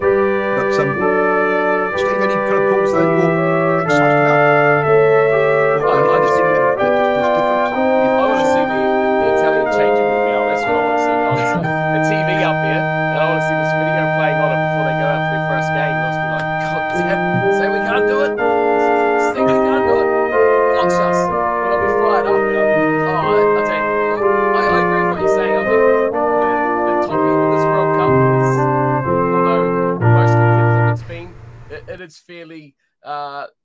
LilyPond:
<<
  \new Staff \with { instrumentName = "trumpet" } { \time 4/4 \tempo 4 = 62 d''2. e''4 | f''4 e''4 d''4 g''4~ | g''2 f''2 | g''1~ |
g''2. f''4 | dis''2 d''4 dis''4 | c''4 d''4 dis''4 d''4 | c''2. ais'4 | }
  \new Staff \with { instrumentName = "horn" } { \time 4/4 b'4 d'4 b'4. cis''8 | d''4 cis''4 b'8 c''8 d''4 | c''4 g'4 c''4 ais'4~ | ais'1~ |
ais'2. gis'4 | g'4 c''4 ais'2 | gis'2 ais'8 c''8 ais'8 f'8 | g'2 a'4 f'4 | }
  \new Staff \with { instrumentName = "trombone" } { \time 4/4 g'4 a'4 g'2 | a'4. g'8 f'4 g'8 f'8 | dis'8 d'8 dis'2 d'4 | dis'1~ |
dis'2. d'4 | dis'4 f'2 dis'4~ | dis'4 f'4 dis'8 c'8 d'4 | dis'4. d'8 c'4 d'4 | }
  \new Staff \with { instrumentName = "tuba" } { \time 4/4 g4 fis4 g4 e4 | d4 a2 b4 | c'4. ais8 gis4 ais4 | dis1~ |
dis4. f8 g8 gis8 ais4 | c'8 ais8 a8 f8 ais8 gis8 g8 dis8 | gis4 g8 f8 g8 a8 ais4 | dis4 c4 f4 ais,4 | }
>>